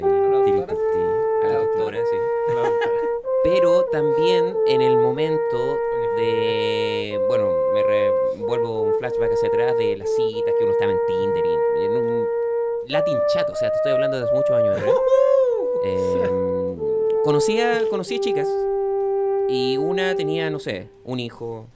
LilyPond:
\new Staff \with { instrumentName = "horn" } { \time 4/4 \tempo 4 = 93 g'4 a'2 ais'4~ | ais'4 c''4 ais'4 a'4 | ais'2. c''4~ | c''4 ais'8 a'8 ais'4. a'8 |
ais'1 | d''4 dis''4 d''4 c''4 | b'2 a'2 | g'1 | }